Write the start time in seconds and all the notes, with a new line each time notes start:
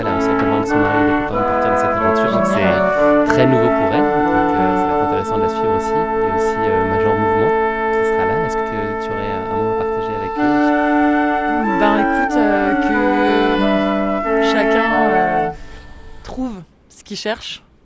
0.00 A2 C#4 E4 A4
0.66 D3 D4 F#4
1.30 G#3 B3 E4 B4
1.95 A3 C#5
2.28 G3
2.60 F#3 F#4 D5
2.94 D3 D4
3.25 A3 A4 E5
3.57 C#4
3.90 D3 D4 F#5
4.22 E3
4.56 F#3
4.87 D3
5.18 A3 C#4 E5
10.35 D4 F#5
11.62 C#4 E4 A5
11.96 G5
12.28 D4 F#5
12.62 C#4
12.91 B3 B4
13.25 A3
13.57 G3 E5
14.23 A3 C#4 A4
14.85 D3 A3 F#5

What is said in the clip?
Elle a réussi à convaincre son mari et des copains de partir dans cette aventure. Donc, c'est très nouveau pour elle. Donc, euh, ça va être intéressant de la suivre aussi. Il y a aussi euh, Major Mouvement qui sera là. Est-ce que tu aurais un mot à partager avec eux? Ben écoute, euh, que chacun trouve ce qu'il cherche